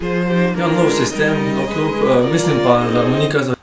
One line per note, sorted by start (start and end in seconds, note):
0.00 0.54 F3
0.00 0.30 F4
0.00 0.26 G#4
0.00 0.55 C5
0.27 0.55 D#4
0.27 0.55 G4
0.54 0.81 A#3
0.54 1.10 D4
0.54 1.10 F4
0.54 1.09 A#4
0.81 1.09 G#3
1.09 1.67 G3
1.09 1.64 D#4
1.09 1.66 A#4
1.09 2.20 D#5
1.64 2.19 G#3
1.64 2.20 G#4
1.64 2.21 B4
2.19 2.75 A#3
2.19 2.74 F4
2.19 2.76 A#4
2.19 2.77 D5
2.74 3.31 C4
2.74 3.30 D#4
2.74 3.33 G#4
2.74 3.33 D#5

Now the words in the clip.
Ja, nov sistem, nov klub. Uh, mislim pa, da mu nikaj za.